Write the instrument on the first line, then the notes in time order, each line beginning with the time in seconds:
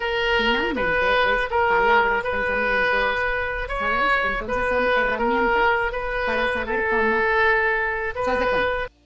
oboe
0.00 A#4
0.75 B4
1.50 A#4
2.23 B4
3.68 C#5
4.47 B4
5.18 A#4
5.92 B4
6.66 A4
8.15 B4